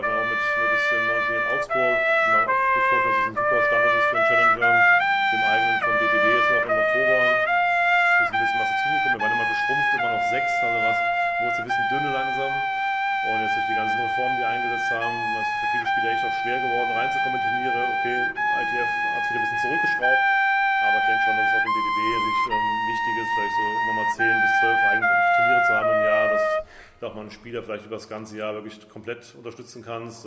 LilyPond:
\new Staff \with { instrumentName = "trumpet" } { \time 4/4 \tempo 4 = 72 d''2 e''4 c''4 | d''4 e''8 f''8 g''4 d''4 | dis''4 f''4 g''4 gis''4 | f''2 g''2~ |
g''2 gis''4 g''4~ | g''2 gis''2 | g''2 c'''4 ais''4~ | ais''4 g''4 f''4 dis''4 | }